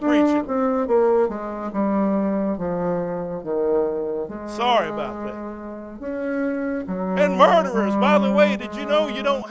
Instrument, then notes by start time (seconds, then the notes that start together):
bassoon
0.00 D4
0.47 C4
0.87 A#3
1.28 G#3
1.72 G3
2.58 F3
3.43 D#3
4.28 G#3
5.99 C#4
6.86 F#3
7.72 G3
8.58 G#3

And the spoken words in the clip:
preaching. Sorry about that. And murderers, by the way, did you know you don't